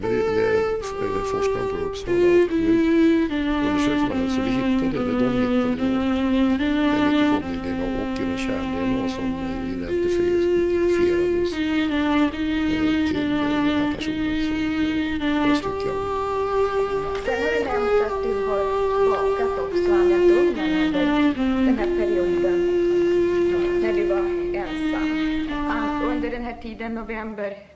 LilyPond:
\new Staff \with { instrumentName = "viola" } { \time 4/4 \tempo 4 = 73 a'4 g'4. f'8 e'4 | d'4 c'4 b4 c'4 | d'4 c'2. | f'2 dis'8 d'8 dis'4 |
d'4 dis'4. d'8 g'4~ | g'4 ais'8 gis'8 g'2 | f'4 dis'8 d'8 c'8 f'4.~ | f'2 dis'4 d'4 | }